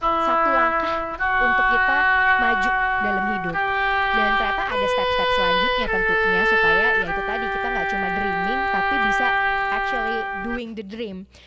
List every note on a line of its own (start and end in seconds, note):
0.01 1.18 E4
1.18 3.53 F#4
3.53 4.70 G4
4.70 5.87 B4
5.87 7.04 A4
7.06 10.59 G4